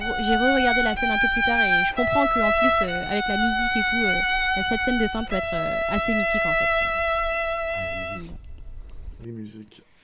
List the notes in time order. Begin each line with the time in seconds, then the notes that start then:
0.00 F#5
0.95 G5
1.96 E5
2.87 F#5
5.30 E5